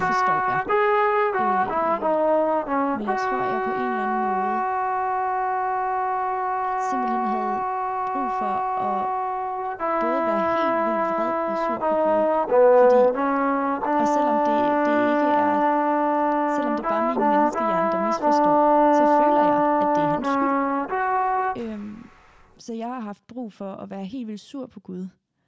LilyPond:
\new Staff \with { instrumentName = "trombone" } { \time 4/4 \tempo 4 = 89 fis'4 gis'4 fis'8 e'8 dis'4 | cis'8 fis'2.~ fis'8~ | fis'1~ | fis'2~ fis'8 e'4.~ |
e'4. dis'4 b4 cis'8~ | cis'8 d'2.~ d'8~ | d'4 e'8 d'8 e'4 d'4~ | d'2 cis'4 fis'4 | }